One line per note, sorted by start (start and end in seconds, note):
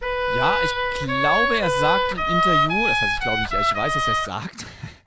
0.01 1.07 B4
1.07 1.61 C#5
1.61 2.14 B4
2.16 2.69 D#5
2.69 3.20 G#5
3.20 3.47 F#5
3.50 3.74 E5
3.74 4.28 D#5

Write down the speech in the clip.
Ja, ich glaube, er sagt im Interview, das heißt, ich glaube nicht, ich weiß, dass er es sagt.